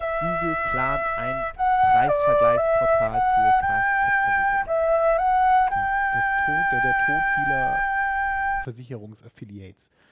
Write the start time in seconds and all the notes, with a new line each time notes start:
0.00 E5
1.56 F#5
2.08 D5
2.57 E5
3.11 F#5
3.61 G5
4.67 E5
5.17 F#5
5.69 G5